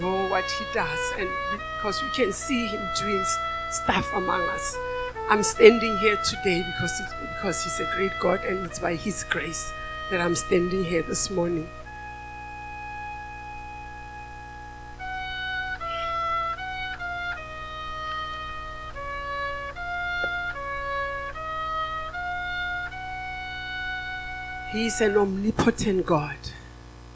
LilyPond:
\new Staff \with { instrumentName = "oboe" } { \time 4/4 \tempo 4 = 76 cis''4 b'8 cis''8 dis''4 e''4~ | e''4 cis''4 b'8 a'8 e''4 | fis''4 e''2 dis''4~ | dis''2. gis''4~ |
gis''2. fis''4 | e''4 fis''8 f''8 dis''2 | cis''4 f''4 cis''4 dis''4 | f''4 fis''2. | }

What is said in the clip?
know what He does, and because we can see Him doing stuff among us. I'm standing here today because, because He's a great God, and it's by His grace that I'm standing here this morning. He is an omnipotent God,